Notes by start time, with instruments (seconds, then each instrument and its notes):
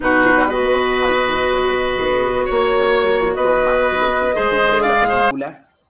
0.00 bassoon B2, clarinet D#4, oboe F#4, flute B4
0.49 clarinet F#4, oboe B4, flute D#5
1.98 bassoon B3
2.45 bassoon A#3, oboe C#5, flute C#5
3.35 bassoon B3, oboe B4, flute D#5
4.33 bassoon G#3, clarinet G#4, oboe C5
4.81 oboe D5, flute F5
5.08 oboe C5